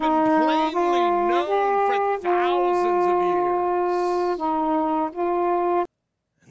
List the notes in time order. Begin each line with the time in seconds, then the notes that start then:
0.00 D#4
0.71 F4
1.45 G4
2.20 F4
4.36 D#4
5.12 F4